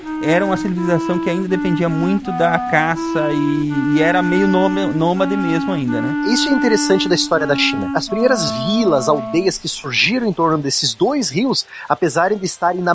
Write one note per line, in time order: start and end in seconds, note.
0.00 0.73 D#4
0.73 1.46 E4
1.46 1.82 D4
1.83 2.19 C#4
2.21 2.91 B3
2.91 3.65 E4
3.67 5.11 D4
5.11 5.84 C#4
5.84 7.31 D4
7.32 8.05 C#4
8.05 9.52 A3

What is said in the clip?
era uma civilização que ainda dependia muito da caça e, e era meio nôma- nômade mesmo ainda, né? Isso é interessante da história da China. As primeiras vilas, aldeias que surgiram em torno desses dois rios, apesar de estarem na